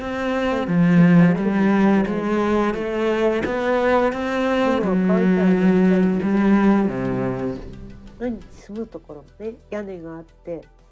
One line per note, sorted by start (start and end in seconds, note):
0.00 0.67 C4
0.67 1.36 F3
1.36 2.05 G3
2.06 2.74 G#3
2.74 3.43 A3
3.45 4.12 B3
4.12 4.81 C4
4.81 6.19 F#3
6.22 6.88 G3
6.88 7.57 C3